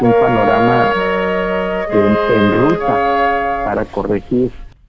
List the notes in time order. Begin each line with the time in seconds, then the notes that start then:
0.00 A#3 A#4 C#5 F5
0.51 G#3
0.93 F#3 D#5
1.86 G#3 G#4 C5
2.78 C#3 C#5 F5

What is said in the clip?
un panorama en, ruta para corregir